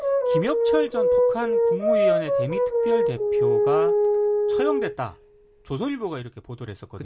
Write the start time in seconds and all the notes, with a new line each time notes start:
0.00 C#5
0.21 B4
0.44 A#4
0.92 B4
1.38 A#4
1.79 D#5
2.24 C#5
2.49 B4
2.70 A#4
3.16 G#4